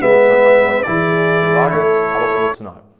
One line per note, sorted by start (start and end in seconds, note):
0.00 0.85 G#3
0.00 0.85 B3
0.00 0.85 B4
0.00 0.82 E5
0.82 1.72 E3
0.82 2.55 E4
0.82 1.67 D5
0.89 1.71 G#4
1.70 2.55 A3
1.70 2.55 A4
1.70 2.54 C#5